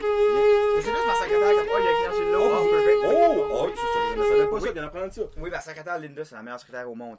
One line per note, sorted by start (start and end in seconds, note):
0.00 0.83 G#4
0.84 1.26 A#4
1.28 1.67 G#4
1.67 2.08 A#4
2.08 3.75 G#4
3.75 4.15 A#4
4.15 4.57 G#4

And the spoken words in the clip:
client. Mais c'est plus ma secrétaire comme, oh, il y a un client sur le lot, Oh, vous- perfect. Oui, oh, ça, oh, oui. tu- ça, je ne savais pas ça, Oui. viens d'apprendre ça. Oui, ma secrétaire Linda, c'est la meilleure secrétaire au monde.